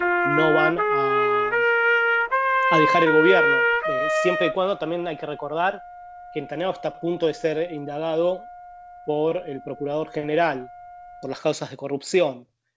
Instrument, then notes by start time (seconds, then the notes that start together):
trumpet
0.00 F4
0.77 G#4
1.51 A#4
2.30 C5
3.05 A#4
3.81 D#5
4.55 F5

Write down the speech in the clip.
no van a, a dejar el gobierno. Eh, siempre y cuando también hay que recordar que Netanyahu está a punto de ser indagado por el procurador general por las causas de corrupción.